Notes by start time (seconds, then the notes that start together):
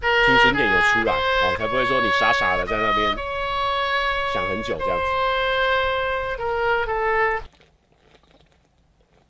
0.02 A#4
0.53 G#4
1.05 C5
1.59 C#5
2.66 D#5
3.16 C#5
4.79 C5
6.38 A#4
6.86 A4